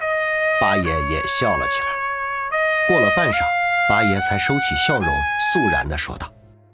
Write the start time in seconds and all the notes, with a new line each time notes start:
0.00 D#5
0.84 C#5
2.51 D#5
3.32 F5
4.16 F#5
5.00 G#5